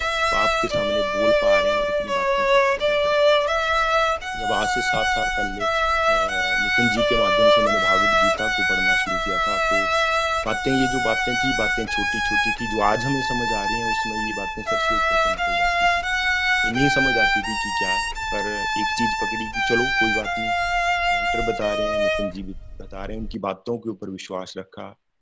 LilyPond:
\new Staff \with { instrumentName = "violin" } { \time 4/4 \tempo 4 = 86 e''4 d''2 cis''4 | d''4 e''4 fis''2 | e''4 fis''4 d''4 e''4 | fis''4 e''2 fis''4~ |
fis''4 gis''4 a''2~ | a''4 e''4 f''4 fis''4 | g''4 ais''4 a''2 | g''4 f''2 dis''4 | }